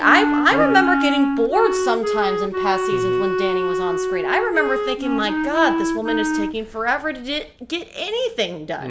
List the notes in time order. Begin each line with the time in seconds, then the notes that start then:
0.00 D4
0.47 C#4
1.49 F#4
1.99 G#4
2.50 F#4
4.50 G#4
4.97 C#4
5.24 D#4
5.49 E4
6.01 D#4